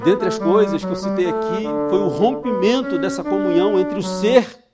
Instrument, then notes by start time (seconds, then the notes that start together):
bassoon
0.00 B3
0.19 A3
0.38 G3
0.81 F#3
1.01 G3
1.23 A3
1.61 D3
2.42 B3
2.79 C#4
3.23 D4
4.01 F#3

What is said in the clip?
dentre as coisas que eu citei aqui, foi o rompimento dessa comunhão entre o ser